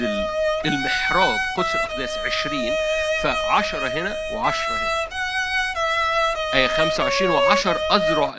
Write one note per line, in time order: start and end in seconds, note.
0.00 0.63 D#5
0.63 1.57 F#5
1.57 1.88 E5
1.88 4.43 D#5
4.43 5.07 E5
5.11 5.74 F#5
5.74 6.34 E5
6.34 6.98 D#5
6.99 7.63 C#5
7.63 8.27 D#5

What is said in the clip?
ال- المحراب قدس الأقداس عشرين فعشرة هنا وعشرة هنا. آية 25 وعشر أذرع